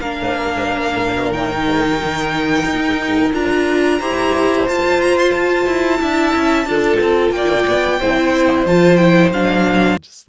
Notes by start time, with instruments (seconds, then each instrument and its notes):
0.00 cello A#3, viola D4, violin A#4 F5
1.31 cello D#3, viola D#4, violin G5
2.65 cello D#4
3.33 cello D4, viola F4, violin A#5
3.99 cello E4, viola G4, violin C5
4.66 viola F4, cello F4, violin A5
5.01 violin A#5
5.18 violin C6
5.31 violin A5
5.66 cello E4
5.99 cello D4, viola E4, violin E5
6.35 cello C#4
6.65 cello D4, viola F4, violin A4
6.99 cello C4
7.31 cello A#3, violin D5 G5
7.66 cello B3
7.99 cello C4, viola E4, violin C5
8.66 cello F3, viola F4, violin A5
8.96 viola E4, violin G5
9.32 cello F#3, viola D4, violin F5